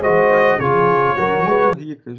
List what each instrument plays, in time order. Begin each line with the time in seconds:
0.00 tuba G#3, trombone F#4, horn C5, trumpet D#5
0.58 tuba C#3, trombone F4, horn G#4, trumpet C#5
1.16 tuba F#3, trombone F#4, horn A#4
1.45 tuba G#3, horn B4